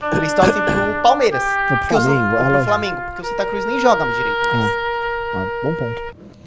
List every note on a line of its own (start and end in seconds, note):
0.00 1.29 D4
1.30 1.94 G4
1.94 3.22 F4
3.22 6.12 A#4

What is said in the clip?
eles torcem pro Palmeiras. Ou pro Porque o Flamengo, ou é pro. Flamengo, porque o Santa Cruz nem joga direito mais. Ah, bom ponto.